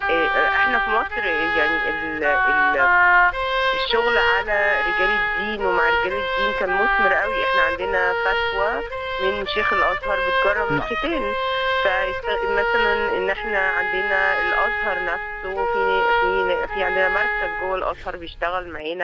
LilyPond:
\new Staff \with { instrumentName = "oboe" } { \time 4/4 \tempo 4 = 108 g'2 gis'2 | fis'4 f'4 c''4 ais'4 | gis'2 ais'4 c''4 | g'4 c''4 ais'2 |
c''4 d''4 c''4 ais'8 dis''8 | c''2 ais'2 | gis'1 | ais'2 gis'2 | }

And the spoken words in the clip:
إحنا في مصر يعني ال ال الشغل على رجال الدين ومع رجال الدين كان مثمر قوي إحنا عندنا فتوى من شيخ الأزهر بتجرم نعم. الختان فمثلا إن إحنا عندنا الأزهر نفسه في في في عندنا مركز جوه الأزهر بيشتغل معانا